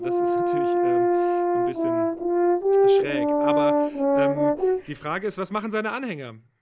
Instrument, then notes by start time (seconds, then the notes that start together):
horn
0.00 F4
1.73 E4
2.19 F4
2.61 G4
3.07 D4
3.92 C#4
4.35 D4
4.58 F#4